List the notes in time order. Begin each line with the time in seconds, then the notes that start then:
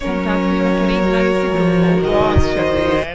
0.00 F#3 C#4 A#4 C#5
1.03 F#4
1.53 F3
2.01 D#3 D#5
2.54 C5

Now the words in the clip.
contato que ele vai Ah, querer é, entrar nesse Ah, grupo. eu gosto de xadrez, É,